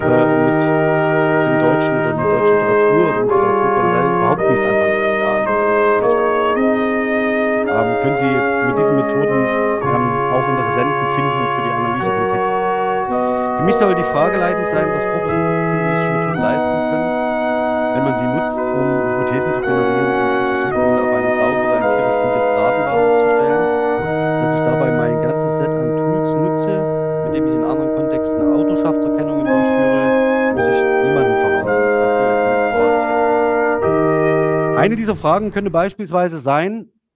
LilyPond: <<
  \new Staff \with { instrumentName = "trumpet" } { \time 4/4 \tempo 4 = 55 ais'2 c''4 cis''4 | dis''4 c''8 cis''8 dis''4 f''4 | dis''4 cis''2. | dis''2 e''4 fis''4~ |
fis''4 b'4 fis''4 dis''4 | f''4. fis''4. g''4~ | g''2. gis''4 | g''4 f''2 dis''4 | }
  \new Staff \with { instrumentName = "horn" } { \time 4/4 g'2 gis'2 | ais'4 gis'2.~ | gis'2. ais'4 | b'1~ |
b'4 fis'2. | b'4 ais'2.~ | ais'2. c''4 | g'4 c''4 ais'2 | }
  \new Staff \with { instrumentName = "trombone" } { \time 4/4 dis'2. f'4 | dis'2.~ dis'8 cis'8~ | cis'8 c'8 f'2 fis'4~ | fis'4 gis'2 dis'4~ |
dis'2 cis'4 dis'4~ | dis'4 d'4 dis'2~ | dis'1~ | dis'2 d'4 g'4 | }
  \new Staff \with { instrumentName = "tuba" } { \time 4/4 dis2 gis4 g8 f8 | g4 gis8 ais8 c'4 cis'4 | gis4 cis2 fis4 | b8 ais8 gis8 fis8 e4 b4~ |
b2 ais4 b4 | gis4 ais4 dis2~ | dis4 dis'4 d'4 c'4 | ais4 gis4 ais4 dis4 | }
>>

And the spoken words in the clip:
äh, und mit dem Deutschen oder mit deutscher Literatur oder mit Literatur generell überhaupt nichts anfangen können. Ja? Also sagen, was soll ich damit? Was ist das? Ähm, können Sie mit diesen Methoden ähm, auch Interessenten finden für die Analyse von Texten. Für mich soll die Frage leitend sein, was korpuslinguistische Methoden leisten können, wenn man sie nutzt, um Hypothesen zu generieren und Untersuchungen auf eine saubere, empirisch fundierte Datenbasis zu stellen, dass ich dabei mein ganzes Set an Tools nutze, mit dem ich in anderen Kontexten Autorschaftserkennungen durchführe, muss ich niemandem verraten. Dafür Ihnen verrate ich es jetzt. Eine dieser Fragen könnte beispielsweise sein,